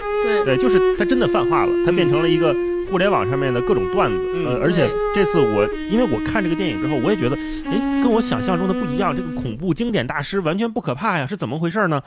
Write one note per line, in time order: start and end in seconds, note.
0.00 0.47 G#4
0.47 0.95 F#4
0.96 2.86 F4
2.87 4.77 F#4
4.77 5.71 G#4
5.71 7.62 D#4
7.65 8.11 C#4
8.11 9.54 B3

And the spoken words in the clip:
对对，就是它真的泛化了，它变成了一个互联网上面的各种段子。嗯呃，而且这次我因为我看这个电影之后，我也觉得，哎，跟我想象中的不一样。这个恐怖经典大师完全不可怕呀，是怎么回事呢？